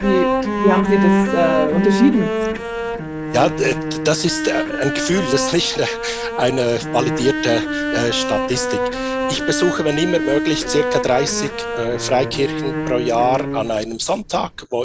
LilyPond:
\new Staff \with { instrumentName = "cello" } { \time 4/4 \tempo 4 = 141 c'4 gis4 g4 c'4 | g4 a4 ais4 dis4~ | dis2 dis'4 d'4 | c'4 ais2. |
dis4 dis'4 d'4 c'4 | b4 c'4 d'4 dis'4~ | dis'4 b4 ais8 gis8 ais4 | ais,4 dis2 cis4 | }